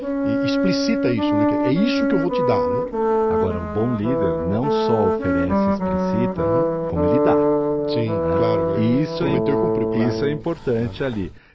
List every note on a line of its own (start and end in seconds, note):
0.00 1.15 C#4
1.16 1.73 D4
1.73 2.28 C#4
2.28 2.85 B3
2.91 3.47 A3
3.47 4.01 G#3
4.01 4.59 E3
4.61 5.18 A3
5.18 5.47 C#4
5.48 5.76 G3
5.78 6.35 F#3
6.35 6.92 E3
6.93 8.05 D3
8.05 9.20 E3
9.23 10.38 A2